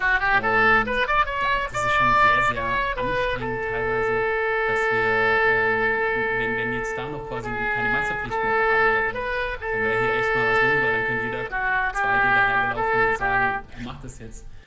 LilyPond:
\new Staff \with { instrumentName = "oboe" } { \time 4/4 \tempo 4 = 141 fis'8 g'8 a'4 b'8 d''8 cis''4 | d''2 cis''4 b'4 | a'1~ | a'1~ |
a'4. gis'2 a'8~ | a'4. b'4 a'4.~ | a'2. fis'4 | g'2 a'4 g'4 | }